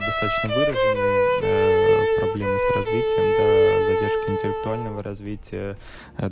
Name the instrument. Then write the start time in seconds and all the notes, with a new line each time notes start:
violin
0.00 E5
0.48 D5
0.73 C5
0.95 B4
1.41 A4
2.40 B4
2.84 A4